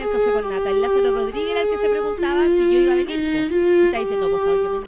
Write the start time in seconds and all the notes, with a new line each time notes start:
0.00 G#4
0.43 G4
1.32 G#4
2.17 F4
3.08 D#4
3.50 F4
3.94 G4